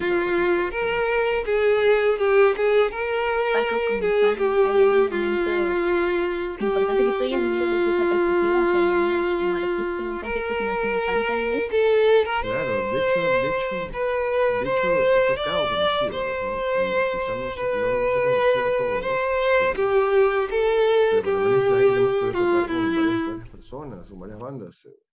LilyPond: \new Staff \with { instrumentName = "violin" } { \time 4/4 \tempo 4 = 82 f'4 ais'4 gis'4 g'8 gis'8 | ais'4. gis'8 g'4 f'4~ | f'4 g'4 f'2~ | f'2 ais'2 |
a'8. ais'16 c''2 b'4 | c''4 d''4 c''2 | b'2 c''4 g'4 | a'4 g'4. f'8 e'4 | }